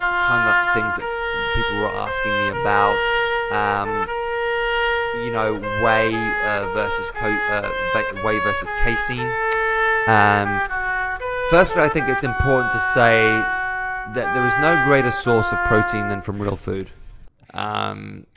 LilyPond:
\new Staff \with { instrumentName = "oboe" } { \time 4/4 \tempo 4 = 118 f'2 ais'2 | c''4 ais'2~ ais'8 a'8 | ais'2. c''4 | gis'4 ais'4 gis'4 c''4 |
cis''4 gis'4 a'2~ | a'8 g'8 fis'4 b'4 a'8 g'8 | fis'1 | g'2 f'2 | }